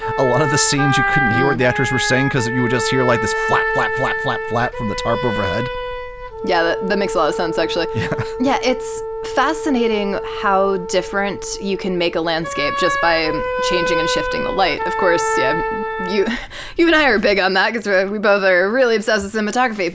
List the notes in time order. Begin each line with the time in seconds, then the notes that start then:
0.00 A4
0.76 G4
1.59 G#4
2.35 A4
4.72 B4
6.31 A4
12.42 C#5
13.23 B4
14.77 A4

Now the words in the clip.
a lot of the scenes you couldn't hear what mm. the actors were saying because you would just hear like this flap, flap, flap, flap, flap from the tarp overhead. Yeah, that, that makes a lot of sense actually. Yeah. yeah, it's fascinating how different you can make a landscape just by changing and shifting the light. Of course, yeah, you you and I are big on that because we both are really obsessed with cinematography.